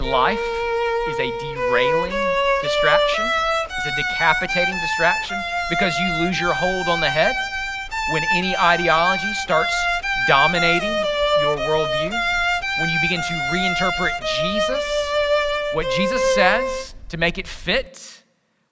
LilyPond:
\new Staff \with { instrumentName = "violin" } { \time 4/4 \tempo 4 = 114 ais'2. b'4 | cis''4 d''4 e''4 fis''4~ | fis''8 g''8 a''4 f''2 | g''2. a''4 |
g''2 f''4 g''4 | f''8 dis''8 d''4 dis''4 f''4 | g''4 f''2 dis''4 | d''2 c''2 | }